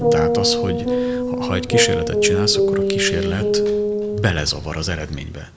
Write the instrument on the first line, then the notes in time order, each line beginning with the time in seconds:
tuba
0.00 A#3
0.85 B3
1.71 A#3
2.10 G#3
2.53 G3
3.38 G#3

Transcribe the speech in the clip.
Tehát az, hogy ha, egy kísérletet csinálsz, akkor a kísérlet belezavar az eredménybe.